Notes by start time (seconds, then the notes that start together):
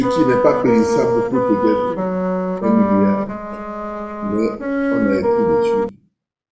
0.01 B3
0.65 A#3
1.32 B3
1.95 F#3
2.61 G3
3.27 G#3
4.58 C#4
5.22 A#3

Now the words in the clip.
qui n'est pas périssable coûte peut-être un milliard. Mais on a écrit dessus